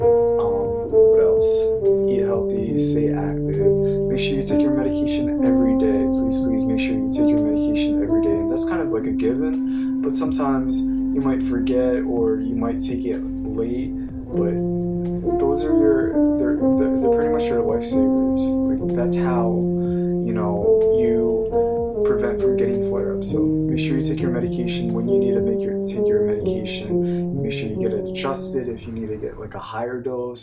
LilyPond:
\new Staff \with { instrumentName = "tuba" } { \time 4/4 \tempo 4 = 67 ais4 a4 g4 d4 | g4 d'4 c'2 | d'4 e'4 c'2~ | c'1 |
f4 f'8 e'8 d'8 c'8 ais4 | c'4 f2 a4 | ais8 gis8 g4 dis4 f4 | g4 gis8 fis8 f8 cis8 fis4 | }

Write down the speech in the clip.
Um, what else? Eat healthy, stay active. Make sure you take your medication every day. Please, please make sure you take your medication every day. And that's kind of like a given, but sometimes you might forget or you might take it late. But those are your they're they're, pretty much your lifesavers. Like that's how you know you prevent from getting flare-ups. So make sure you take your medication when you need to make your take your medication. Make sure you get it adjusted if you need to get like a higher dose.